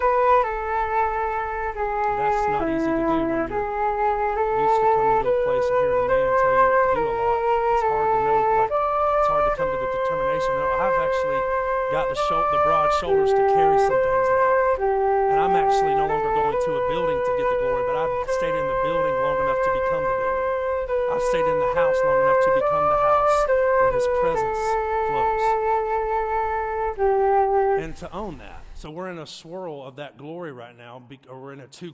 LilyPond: \new Staff \with { instrumentName = "flute" } { \time 4/4 \tempo 4 = 69 b'8 a'4. gis'4 e'4 | gis'4 a'4 b'4 c''4 | ais'4 a'4 d''4 c''4~ | c''2 d''4 g'4 |
c''4 g'4. a'8 b'4~ | b'4 c''2. | b'4 c''4 d''4 c''8 b'8 | a'2. g'4 | }